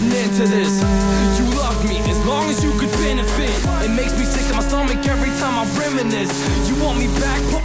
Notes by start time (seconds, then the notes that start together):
0.00 G3
1.45 G#3
3.62 C#4
5.78 C#3